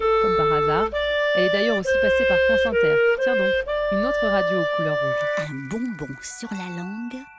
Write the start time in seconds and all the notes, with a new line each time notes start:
0.00 A4
0.92 D5
1.84 C5
2.71 A#4
3.17 C5
3.66 D5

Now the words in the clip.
comme par hasard. Elle est d'ailleurs aussi passée par France Inter. Tiens donc, une autre radio aux couleurs rouges. Un bonbon sur la langue.